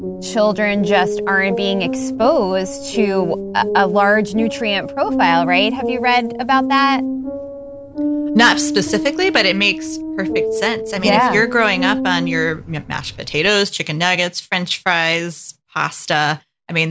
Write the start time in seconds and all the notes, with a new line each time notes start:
0.00 F#3
0.75 G#3
1.47 A#3
1.82 C4
2.20 C#4
2.92 G3
3.60 G#3
4.35 C#4
5.07 C4
5.79 A#3
6.51 C4
7.23 C#4
7.94 D4
8.85 D#4
10.29 A3
11.03 B3
11.75 C4